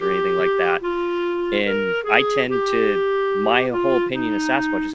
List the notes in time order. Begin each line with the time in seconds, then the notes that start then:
0.00 G4
0.80 F4
1.64 A#4
2.03 G#4
2.48 G4
3.70 F4
4.11 D#4